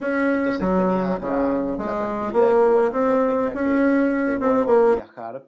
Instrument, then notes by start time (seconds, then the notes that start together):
bassoon
0.00 C#4
0.60 F#3
1.20 C#3
1.78 G#3
2.32 A#3
2.92 C4
3.54 C#4
4.40 C4
4.66 A#3